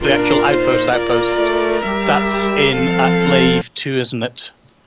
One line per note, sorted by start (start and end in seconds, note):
0.00 0.91 A#2
0.00 0.45 D4
0.00 0.91 F4
0.00 0.47 A#4
0.45 0.91 D#4
0.45 0.91 C5
0.91 1.36 A#3
0.91 1.82 F4
0.91 2.71 A#4
0.91 1.81 D5
1.36 1.81 A3
1.81 2.75 G3
1.81 2.73 G4
1.81 2.70 E5
2.70 3.61 F3
2.70 3.61 C4
2.70 3.61 A4
2.70 3.61 F5